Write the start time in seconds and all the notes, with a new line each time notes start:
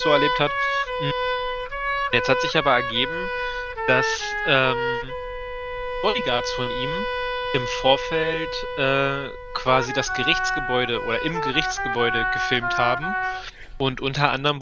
0.00 B4
0.45 C#5
0.85 B4
1.70 C#5
2.11 B4
2.52 C#5
2.93 B4
3.76 A4
4.19 G#4
4.62 A#4
5.08 B4
9.66 A#4
9.86 G#4
10.06 F#4
10.92 B4
11.33 A4
11.52 F#4
11.75 G4
11.96 F#4
12.60 F4
13.01 F#4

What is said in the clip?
so erlebt hat. Hm. Jetzt hat sich aber ergeben, dass ähm, Bodyguards von ihm im Vorfeld äh, quasi das Gerichtsgebäude oder im Gerichtsgebäude gefilmt haben und unter anderem